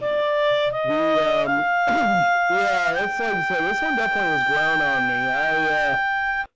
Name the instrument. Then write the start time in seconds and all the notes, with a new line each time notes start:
clarinet
0.00 D5
0.71 D#5
1.45 F5
2.94 G5